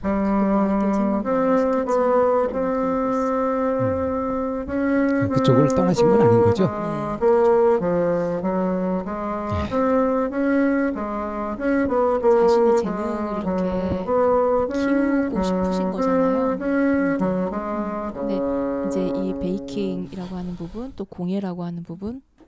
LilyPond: \new Staff \with { instrumentName = "bassoon" } { \time 4/4 \tempo 4 = 96 g2 c'4 b4 | c'2.~ c'8 cis'8~ | cis'8 c'4 ais4 gis4 ais8~ | ais8 f4 fis4 gis4 c'8~ |
c'8 cis'4 gis4 cis'8 b8 ais8~ | ais8 gis4 fis4 b4 cis'8~ | cis'8 fis4 c'4 cis'4 fis8 | gis4 cis2. | }